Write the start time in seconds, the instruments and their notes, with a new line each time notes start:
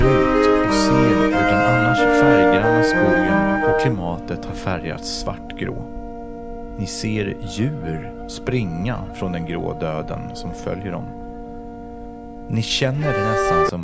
0.00 bassoon C4, cello D#4, violin G4, flute D#5
0.32 violin G#4
0.66 bassoon G3, violin A#4
1.30 bassoon G#3, violin C5, flute F5
1.95 bassoon A#3, cello D4, violin A#4
2.60 bassoon D#3, cello D#4, flute G5
2.92 bassoon F3
3.25 bassoon G3
3.60 bassoon D#3
3.90 bassoon A#3, cello D4, flute F5
13.02 cello G4, flute D5